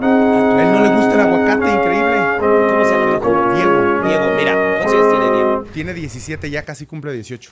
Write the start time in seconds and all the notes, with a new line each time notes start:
0.00 C4 D#4 G#4 F#5
1.58 C#4 F5
2.39 G#3 C4 D#5
2.82 F#4
3.21 A#3 C#4 F4 C#5
3.60 G#3
4.00 F#3 A#4 D#5
4.82 G#3 C4 G#4
5.21 F#4